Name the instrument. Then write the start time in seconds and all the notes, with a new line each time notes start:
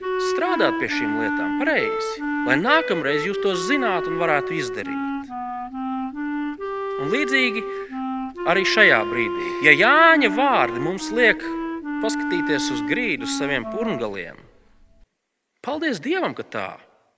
clarinet
0.00 F#4
0.42 E4
0.87 D4
1.75 A4
2.17 D4
2.64 B4
3.05 A4
3.29 G4
3.48 F#4
4.80 C#4
5.26 B3
5.70 C4
6.12 D4
6.57 G4
7.88 C4
8.34 F4
10.08 D4
10.49 F4
10.95 D#4
11.38 E4
11.81 D4
13.15 C#4
13.60 A3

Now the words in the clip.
strādāt pie šīm lietām pareizi, lai nākamreiz jūs to zinātu un varētu izdarīt. Un līdzīgi arī šajā brīdī, ja Jāņa vārdi mums liek paskatīties uz grīdu, uz saviem purngaliem, paldies Dievam, ka tā.